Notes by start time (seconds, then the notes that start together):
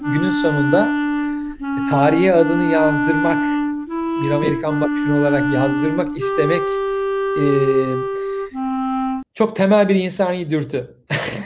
0.00 D4
1.59 C#4
2.33 D4
3.87 E4
4.64 D4
6.18 G4
8.50 C4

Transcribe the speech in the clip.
Günün sonunda e, tarihe adını yazdırmak, bir Amerikan başkanı olarak yazdırmak istemek e, çok temel bir insani dürtü.